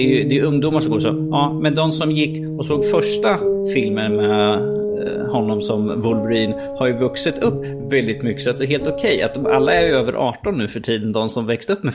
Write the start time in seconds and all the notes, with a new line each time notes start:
0.00 D3
0.66 D#3
2.71 G#3
3.39 G3
4.03 G#3
6.08 C#4
7.44 C#3
8.79 C#4
9.41 A3